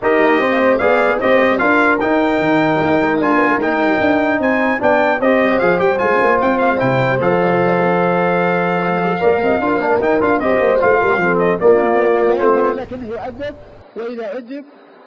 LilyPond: <<
  \new Staff \with { instrumentName = "trumpet" } { \time 4/4 \tempo 4 = 150 dis''2 f''4 dis''4 | f''4 g''2. | gis''4 g''2 gis''4 | g''4 dis''4 f''8 g''8 gis''4 |
g''8 f''8 g''4 f''2~ | f''1~ | f''4 g''8 f''8 dis''4 f''4~ | f''8 dis''8 d''2 c''4 | }
  \new Staff \with { instrumentName = "horn" } { \time 4/4 ais'4 c''4 d''4 c''4 | ais'1~ | ais'2. c''4 | d''4 c''2.~ |
c''1~ | c''2. d''8 dis''8 | ais'2 c''4. ais'8 | a'4 f'2. | }
  \new Staff \with { instrumentName = "trombone" } { \time 4/4 g'2 gis'4 g'4 | f'4 dis'2. | f'4 dis'2. | d'4 g'4 gis'8 g'8 f'4~ |
f'4 e'4 a'2~ | a'2. ais'4 | f'8 d'8 dis'8 f'8 g'4 f'4 | c'4 ais2 c'4 | }
  \new Staff \with { instrumentName = "tuba" } { \time 4/4 dis'4 c'4 b4 c'4 | d'4 dis'4 dis4 dis'4 | d'4 dis'4 d'4 c'4 | b4 c'4 f8 g8 gis8 ais8 |
c'4 c4 f2~ | f2. ais8 c'8 | d'8 ais8 dis'8 d'8 c'8 ais8 a8 g8 | f4 ais2 a4 | }
>>